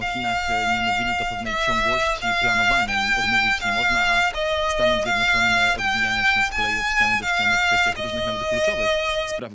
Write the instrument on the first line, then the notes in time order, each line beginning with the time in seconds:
violin
0.00 F5
1.45 E5
2.20 F5
2.87 G5
3.60 F5
4.33 D#5
5.05 F5
5.78 G5
6.51 G#5
7.22 F5
7.96 D#5